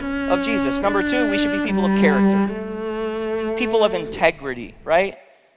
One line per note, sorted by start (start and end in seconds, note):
0.00 0.82 C#4
0.86 1.68 D4
1.68 2.48 G3
2.48 4.12 A3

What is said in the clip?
of Jesus. Number two, we should be people of character, people of integrity, right?